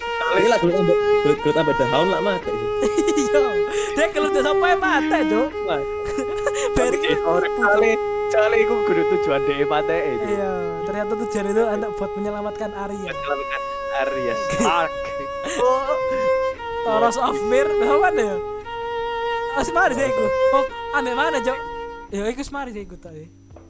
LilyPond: \new Staff \with { instrumentName = "violin" } { \time 4/4 \tempo 4 = 87 ais'4 gis'4 ais'4. gis'8~ | gis'2 g'4 dis'4 | gis'1~ | gis'1~ |
gis'2. cis''4~ | cis''2. c''4 | ais'4 gis'2 ais'4~ | ais'4 c''4 ais'2 | }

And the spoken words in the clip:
Ini lah gelut ambek gelut gelut ambek The Hound lah mati sih. Iya. Dia gelut sapa ya mate, Cuk. Bareng iku kali iku kudu tujuan DE mate itu. Iya, ternyata tujuan itu untuk buat menyelamatkan Arya. Menyelamatkan Arya Stark. Oh, Taurus of Mir, mana ya? Oh, semari sih iku. Oh, ambek mana, Cuk? Ya iku semari sih iku tadi.